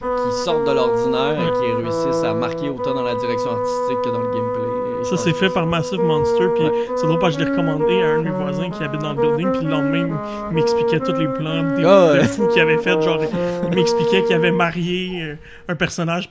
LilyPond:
\new Staff \with { instrumentName = "bassoon" } { \time 4/4 \tempo 4 = 131 b4 ais2 b4 | e2 b2~ | b1~ | b4 ais2 b4 |
cis'4 ais4 fis4 gis4 | ais8 c'8 cis'4 gis4 ais4 | c'4 cis'2 ais4 | dis4 f4 ais2 | }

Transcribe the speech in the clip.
qui sortent de l'ordinaire Ouais. et qui réussissent à marquer autant dans la direction artistique que dans le gameplay. Et Ça, c'est fait par Massive Monster. Puis Ouais. c'est drôle parce que je l'ai recommandé à un de mes voisins qui habite dans le building. Puis le lendemain, il m'expliquait tous les plans des Ah ouais. fous qu'il avait fait. Genre, il m'expliquait qu'il avait marié euh, un personnage.